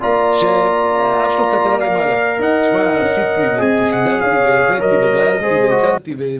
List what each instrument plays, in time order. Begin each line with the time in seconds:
0.00 tuba A#3, trombone F4, horn D5, trumpet A#5
1.80 trombone A#4, trumpet F5
2.39 tuba D#4, horn D#5, trumpet F#5
3.01 tuba C#4
3.57 tuba C4, trombone G#4, trumpet G#5
3.92 trumpet F#5
4.20 tuba C#4, horn C#5, trumpet F5
4.79 tuba F#3, trombone A#4, trumpet D#5
5.39 tuba G#3, trombone G#4, horn C5
5.70 trombone F#4